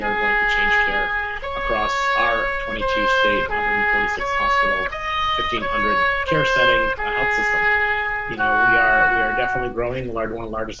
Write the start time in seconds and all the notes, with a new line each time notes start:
0.00 G#4
1.42 C#5
2.79 C5
3.49 G#4
4.19 C#5
4.91 D#5
5.60 C#5
6.26 C5
6.97 G#4
8.37 F#4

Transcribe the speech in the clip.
are going to change care across our 22 state, 146 hospital, 1500 care setting uh, health system. You know, we are we are definitely growing, one of the largest